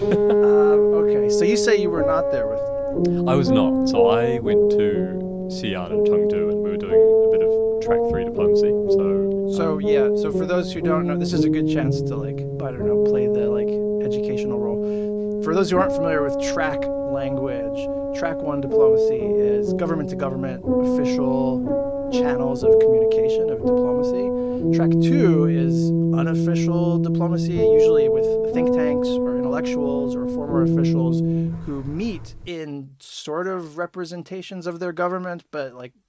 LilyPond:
\new Staff \with { instrumentName = "tuba" } { \time 4/4 \tempo 4 = 61 gis2 cis'4 f8 c'8 | ais8 gis8 fis4 gis4 a4 | ais8 gis8 g4 gis8 fis8 f8 dis8 | cis4 gis2. |
cis'2. a8 gis8 | fis4 b4 cis'8 b8 a4 | b4 e2. | a4 b2 e4 | }